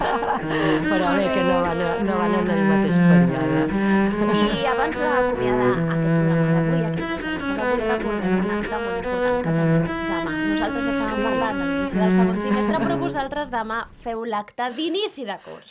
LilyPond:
\new Staff \with { instrumentName = "cello" } { \time 4/4 \tempo 4 = 146 ais4 dis4 dis'8 cis'8 c'4 | ais4 gis4 g4 f4 | dis4 g4 gis4 ais4 | b4 b,4 e2~ |
e4 e'8 dis'8 cis'8 b8 a8 gis8 | fis8 gis8 ais4 b4 e4 | e'4 dis'4 cis'4 c'4 | cis'4 fis4 gis4 cis4 | }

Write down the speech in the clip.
Però bé, bé. que no van, a, no van en el mateix període. I abans d'acomiadar aquest programa d'avui, aquesta entrevista d'avui, recordem un acte molt important que teniu demà. Nosaltres ja estàvem Sí. parlant de l'inici del segon trimestre, però vosaltres demà feu l'acte d'inici de curs.